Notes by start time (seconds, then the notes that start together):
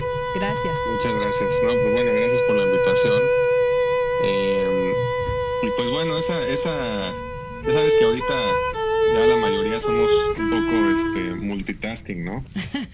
0.00 B4
7.62 A4
8.19 B4
8.73 A4
9.81 G#4
10.37 E4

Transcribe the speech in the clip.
Gracias. Muchas gracias. No, pues bueno, gracias por la invitación. Em, y pues bueno, esa, esa, ya sabes que ahorita ya la mayoría somos un poco este multitasking, ¿no?